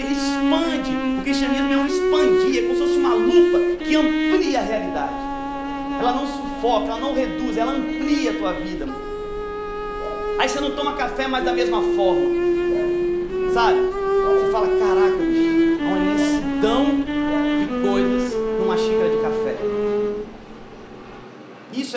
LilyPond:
\new Staff \with { instrumentName = "viola" } { \time 4/4 \tempo 4 = 95 cis'4 c'4 cis'4 fis'4 | f'2 dis'4 cis'4~ | cis'2. dis'4~ | dis'2 gis'2~ |
gis'2 f'2~ | f'4 fis'4 g'4 fis'4 | e'4 d'4 cis'4 d'4 | b4 a2 gis4 | }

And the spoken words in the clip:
Ele expande. O cristianismo é um expandir, é como se fosse uma lupa que amplia a realidade ela não sufoca, ela não reduz, ela amplia a tua vida. Aí você não toma café mais da mesma forma, sabe? Você fala: caraca, bicho, há uma imensidão de coisas numa xícara de café. Isso